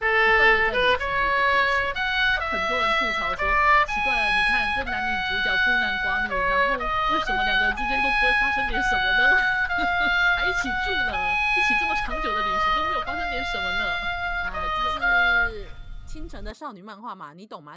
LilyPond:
\new Staff \with { instrumentName = "oboe" } { \time 4/4 \tempo 4 = 124 a'4. b'8 cis''2 | fis''4 e''2 d''4 | gis''2 fis''2~ | fis''4 cis''4 dis''4 fis''4 |
gis''2 fis''2 | f''2 fis''4 gis''4~ | gis''4 dis''2 f''4~ | f''2 dis''4 f''4 | }